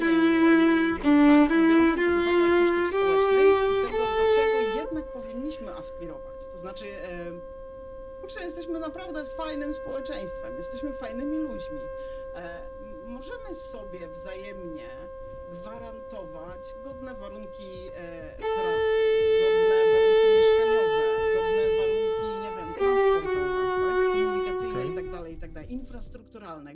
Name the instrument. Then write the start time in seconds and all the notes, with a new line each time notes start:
violin
0.00 E4
1.03 D4
1.49 E4
1.97 F4
2.91 G4
3.91 A4
4.84 C5
18.41 A4
22.78 G4
23.25 F#4